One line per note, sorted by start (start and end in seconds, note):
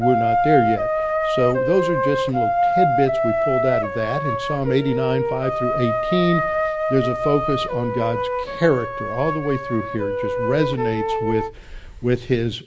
0.00 0.76 F5
0.76 1.53 D#5
1.53 2.30 C5
2.33 3.06 F5
3.06 3.83 E5
3.83 4.59 C#5
4.64 5.40 A#4
5.40 7.68 D#5
7.68 8.45 B4
8.45 9.98 C#5
9.98 10.75 B4
10.76 11.53 A4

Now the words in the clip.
we're not there yet. So those are just some little tidbits we pulled out of that. In Psalm 89, 5 through 18, there's a focus on God's character all the way through here. It just resonates with, with his,